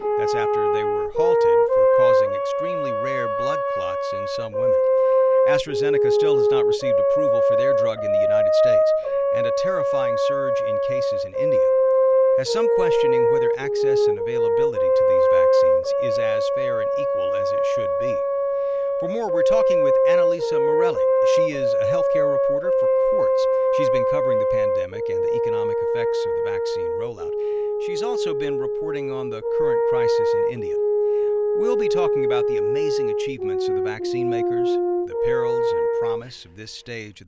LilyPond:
\new Staff \with { instrumentName = "horn" } { \time 4/4 \tempo 4 = 53 gis'4 ais'8 c''8 cis''2 | c''4 gis'4 cis''4 dis''4 | cis''2 c''4 ais'4 | gis'8 ais'8 c''4 cis''2~ |
cis''4 c''4 ais'8 c''8 cis''4 | c''2 ais'2 | gis'2 ais'4 gis'4~ | gis'4. fis'8 f'4 ais'4 | }